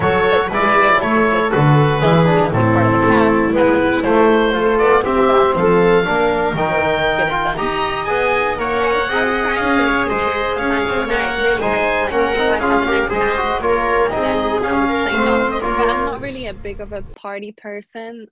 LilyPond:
<<
  \new Staff \with { instrumentName = "oboe" } { \time 4/4 \tempo 4 = 119 cis''4 d''4 cis''4 b'4~ | b'4 a'2 b'4 | c''4. d''8 e''4 f''4~ | f''4 g''2 ais''4 |
gis''4 fis''2 f''4 | dis''4 f''4 fis''4 gis''4 | fis''4 f''4 dis''4 cis''4 | dis''4 f''4.~ f''16 dis''16 cis''4 | }
  \new Staff \with { instrumentName = "viola" } { \time 4/4 a'4 b'4 a'2 | gis'4 e'2.~ | e'4 a'4 g'4 a'4 | ais'2. dis''4~ |
dis''4 cis''4 dis''4. cis''8 | c''4 cis''2 c''4 | ais'4 gis'8 ais'8 c''4 ais'4 | gis'4. ais'8 c''4 ais'4 | }
  \new Staff \with { instrumentName = "trombone" } { \time 4/4 fis'4 e'2 fis'4 | e'8 d'8 c'2 b4 | a4 f'4 c'2 | d'4 dis'4. f'8 g'4 |
gis'4 ais'4 gis'2~ | gis'2 ais'4 dis'4 | cis'8 dis'8 f'8 g'8 gis'8 fis'8 f'4 | dis'4 cis'4 c'4 f'4 | }
  \new Staff \with { instrumentName = "double bass" } { \time 4/4 fis4 gis4 a4 d4 | e4 a,4 a4 gis4 | a4. b8 c'4 f4 | ais4 dis2 dis'4 |
b4 ais4 c'4 cis'4 | gis4 cis'8 c'8 ais4 gis4 | ais8 c'8 cis'4 gis4 ais4 | c'4 cis'4 a4 ais4 | }
>>